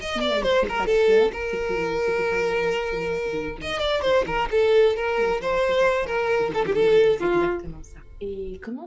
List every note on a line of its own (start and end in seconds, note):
0.00 0.20 D#5
0.20 0.43 D5
0.43 0.65 C5
0.68 0.86 A#4
0.86 1.31 A4
1.32 3.58 A#4
3.61 3.79 D#5
3.79 4.02 D5
4.02 4.24 C5
4.26 4.49 A#4
4.51 4.96 A4
4.96 5.41 A#4
5.41 6.06 C5
6.06 6.51 A#4
6.53 6.65 A4
6.65 6.74 G4
6.74 7.19 A4
7.20 7.65 F4